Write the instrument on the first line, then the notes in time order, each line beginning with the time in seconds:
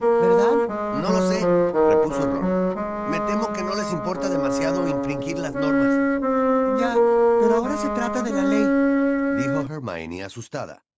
bassoon
0.00 A#3
0.68 G#3
1.05 F#3
1.39 F3
1.72 D#3
2.08 C#3
2.40 F#3
2.74 G#3
4.13 C#3
5.53 C#4
6.21 C4
6.92 A#3
7.62 G#3
8.27 C#4